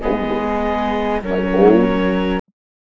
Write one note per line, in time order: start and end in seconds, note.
0.00 1.21 G#3
0.00 1.22 B3
0.00 1.20 G#4
0.00 1.20 D#5
1.21 2.40 F#3
1.21 2.40 C#4
1.21 2.40 A#4
1.21 2.40 C#5